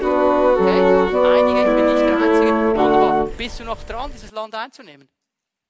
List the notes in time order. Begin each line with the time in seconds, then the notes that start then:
0.00 B3 D4 F#4 B4
0.55 F#3 C#4 A4
1.11 B3 D5
1.64 G#3 E4
2.18 A3 C#5
2.73 D3 F#4 F#5